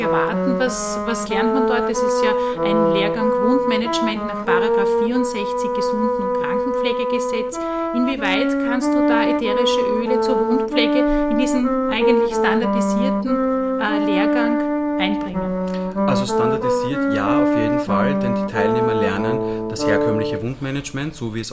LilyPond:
\new Staff \with { instrumentName = "bassoon" } { \time 4/4 \tempo 4 = 94 e8 fis8 gis4 a4 b4 | e4 b4 e'8 gis8 ais4 | b2.~ b8. e'16~ | e'8. cis'4 d'4 b4 a16~ |
a8. d'4. c'8 ais8 a8 g16~ | g8. c'4 d'2~ d'16 | fis4 g8 a8 b8 cis'8 d'4 | g4 a4 a,4 d4 | }